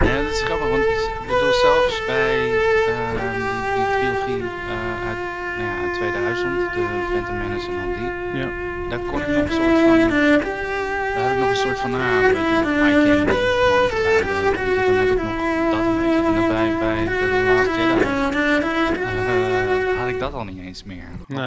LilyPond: \new Staff \with { instrumentName = "cello" } { \time 4/4 \tempo 4 = 95 a'2 b'4 a'4~ | a'4 g'2 f'4~ | f'1~ | f'2~ f'8 d'8 e'4 |
d'8 g'2~ g'8 fis'8 e'8 | d'4 b'4 a'8 g'8 fis'4 | e'2. fis'4 | e'8 cis'8 d'8 e'8 fis'2 | }